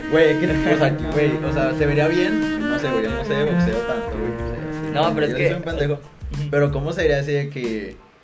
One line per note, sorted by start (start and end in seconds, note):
0.00 0.87 D#4
0.89 1.95 D#3
1.95 2.60 D#4
2.60 2.82 D4
2.82 3.04 C4
3.05 3.25 A#3
3.25 3.46 G#3
3.49 3.70 F3
3.70 4.13 A#3
4.14 4.56 A#2
4.56 5.43 D#3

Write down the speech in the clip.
Güey, es que, o sea, que, No, güey, no, no. o sea, se vería bien, no sé, güey, yo no sé de boxeo tanto, güey, o sea, ya soy No, pero es yo que- soy un pendejo, pero ¿cómo sería así de que,